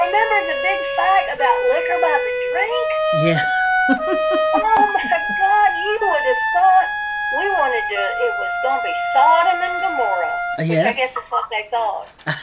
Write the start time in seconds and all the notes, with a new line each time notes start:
0.00 C#5
1.36 B4
2.69 D#5
3.34 F#5
3.97 D#5
4.66 G#5
5.99 A5
6.61 G#5
7.94 F5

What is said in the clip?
Remember the big fight about liquor by the drink? yeah, Oh my God! You would have thought we wanted to. It was going to be Sodom and Gomorrah. Which I guess is what they thought.